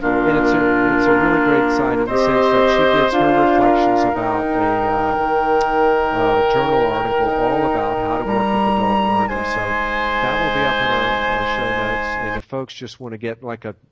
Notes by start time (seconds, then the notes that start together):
0.00 A#2 D4 F4 A#4
1.05 A#3
2.06 C4 G4 C5 D#5
3.10 D4 F4 F5
3.62 A#4
4.13 D#4 G5
5.17 D#3
7.23 D#4
8.25 G3 A#5
9.27 C5 G#5
9.34 G#3